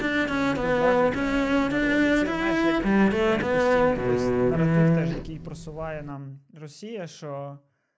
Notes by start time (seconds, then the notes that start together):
0.00 D4
0.28 C#4
0.56 B3
1.14 C#4
1.71 D4
2.26 E4
2.83 G3
3.11 A3
3.41 B3
3.96 B2
4.54 E3